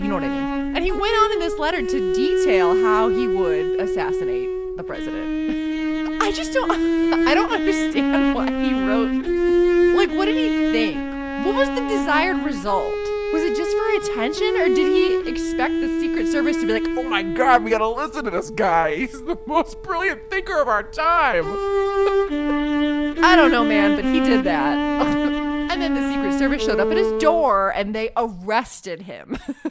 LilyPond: \new Staff \with { instrumentName = "viola" } { \time 4/4 \tempo 4 = 70 cis'4 gis'4 fis'2~ | fis'4.~ fis'16 dis'2 e'16~ | e'8. dis'8 cis'8 c'4 f'4 dis'16~ | dis'8. cis'2 gis'4~ gis'16~ |
gis'8. fis'4 e'2~ e'16~ | e'8. a'2.~ a'16~ | a'4 g'4 d'4 e'8 d'8 | c'8 d'4. cis'4 a4 | }